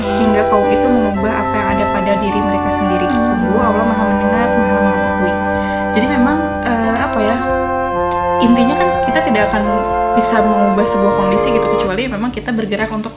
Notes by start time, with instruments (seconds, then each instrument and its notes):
0.00 bassoon E4, trombone G4, violin B4, flute G5
0.61 bassoon D4
1.13 bassoon C4, violin E5, flute A5
2.25 bassoon D4, trombone F#4, violin D5
2.83 flute G5
3.39 bassoon G3, trombone D4, violin B4
6.80 bassoon C4, trombone E4, violin C5
7.37 trombone F4
7.92 bassoon F3, flute A5
8.51 flute G5
9.02 trombone E4
9.62 bassoon A3, trombone F4, flute F5
10.76 bassoon A#3, violin A#4, flute D5
11.34 violin G#4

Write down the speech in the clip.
hingga kaum itu mengubah apa yang ada pada diri mereka sendiri. Sungguh Allah Maha mendengar, Maha mengetahui. Jadi memang eh, apa ya? Intinya kan kita tidak akan bisa mengubah sebuah kondisi gitu kecuali memang kita bergerak untuk